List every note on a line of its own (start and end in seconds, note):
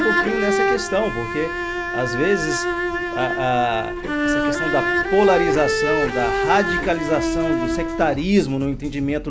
0.00 0.25 F4
0.27 0.76 G4
0.76 4.04 F4
4.07 4.54 D4
4.54 5.04 F4
5.04 5.55 G4
5.57 6.07 A4
6.08 6.58 G4
6.58 6.83 F4
6.85 8.11 E4